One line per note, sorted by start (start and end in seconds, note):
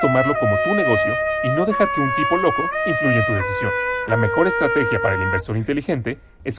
0.00 0.34 E5
0.34 1.69 D#5
1.69 2.71 C#5
2.71 3.39 D#5
3.39 4.07 B4
4.08 5.45 A#4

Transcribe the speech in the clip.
tomarlo como tu negocio y no dejar que un tipo loco influya en tu decisión. La mejor estrategia para el inversor inteligente es